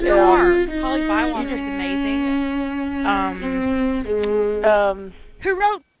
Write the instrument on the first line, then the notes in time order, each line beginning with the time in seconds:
viola
0.00 F4
0.67 D#4
1.35 C#4
3.41 C4
4.05 G#3